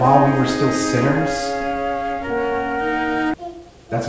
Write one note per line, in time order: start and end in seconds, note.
0.00 1.12 C4
0.00 1.11 D#4
0.00 2.22 G#4
0.00 1.13 D#5
1.12 2.23 C#4
1.12 2.79 C#4
1.12 2.25 F5
2.22 3.34 A#3
2.22 3.33 A#4
2.22 3.34 F#5
2.79 3.34 D#4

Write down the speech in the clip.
while we were still sinners, that's